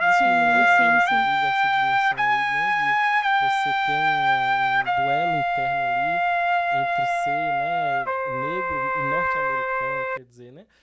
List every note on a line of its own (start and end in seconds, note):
0.00 1.06 F5
1.06 2.13 G5
2.17 3.22 G#5
3.22 4.83 G5
4.86 8.06 F5
8.06 10.17 C5